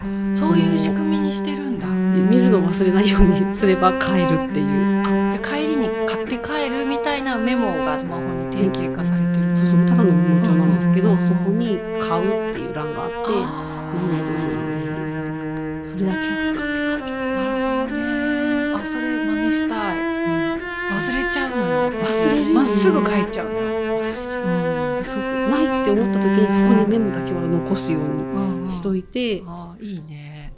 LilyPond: \new Staff \with { instrumentName = "cello" } { \time 4/4 \tempo 4 = 67 g2 fis4 g4 | c'4 g4 a4 ais4 | c'4 c4 f2~ | f4 a4 ais4 dis4~ |
dis2 dis'8 d'8 c'4 | d'4 dis'4 e'4 f'4 | b8 a8 gis4 a4 b4 | c'4 g4 c2 | }